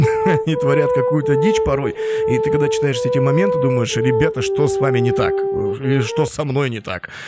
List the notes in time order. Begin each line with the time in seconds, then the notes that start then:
0.00 A4
0.51 B4
1.20 A4
1.68 G#4
1.95 A4
2.91 B4
3.89 A4
4.34 G4
5.80 G#4
6.05 A#4